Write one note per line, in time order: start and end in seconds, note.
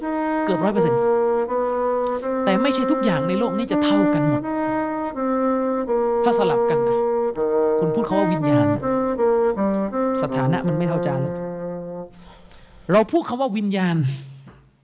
0.00 0.73 D#4
0.74 1.47 A#3
1.47 2.20 B3
2.20 3.67 C4
3.68 4.41 D4
4.41 5.14 D#4
5.14 5.86 C4
5.86 7.32 A#3
7.34 8.08 D#3
8.08 8.40 D#4
8.40 8.77 D4
8.81 9.17 C4
9.17 9.53 A#3
9.55 9.90 G3
9.90 10.27 C4
10.27 10.62 C3
10.62 12.09 F3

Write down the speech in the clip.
เกือบร้อยเปอร์เซ็นต์แต่ไม่ใช่ทุกอย่างในโลกนี้จะเท่ากันหมดถ้าสลับกันนะคุณพูดคาว่าวิญญาณนะสถานะมันไม่เท่าจานแล้วเราพูดคำว่าวิญญาณ